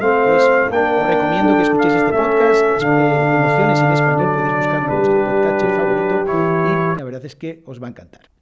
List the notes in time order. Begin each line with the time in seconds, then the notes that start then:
0.00 A3 C4 C5 F5
0.69 A#3 D4 A#4 G5
1.40 D4 A4
1.78 F5
2.11 A3 C#4 E5
2.79 D3 D4 F5
4.18 F#3 D5
4.88 G3 G4 B4
5.60 F#3
6.26 E3 E4 C#5